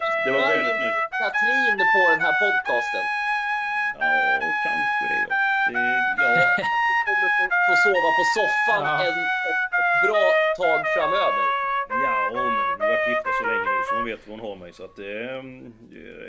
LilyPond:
\new Staff \with { instrumentName = "trumpet" } { \time 4/4 \tempo 4 = 136 e''2~ e''8 fis''8 gis''4 | a''4 fis''4 gis''2~ | gis''4 g''4 gis''2 | g''4 fis''4 f''4 ais''4 |
gis''4 f''4 ais''4 gis''4 | fis''2 f''4 dis''4 | f''8 dis''8 cis''2 c''4 | cis''4 dis''4 c''8 ais'8 c''8 cis''8 | }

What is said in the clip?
det var väldigt nöjt. Katrin på den här podcasten? Ja, kanske det ja. Det, ja. Du kommer få, få sova på soffan Ja. en, ett, ett bra tag framöver. Ja, men vi har varit gifta så länge nu så hon vet var hon har mig. Så att... Eh,